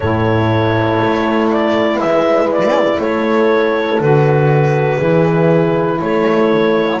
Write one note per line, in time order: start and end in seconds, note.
0.00 1.00 A2
0.00 4.01 E4
0.00 1.99 A4
0.00 1.49 C#5
1.00 1.98 A3
1.51 1.99 D5
1.98 2.98 G#3
1.98 2.99 B4
1.98 2.49 E5
2.51 3.00 D5
2.99 3.99 A3
2.99 4.96 A4
2.99 4.00 C#5
3.99 4.99 D3
3.99 4.99 F#4
3.99 6.00 B4
4.96 6.00 E3
4.96 6.99 E4
4.96 5.96 G#4
6.00 7.00 A3
6.00 7.00 A4
6.00 7.00 C#5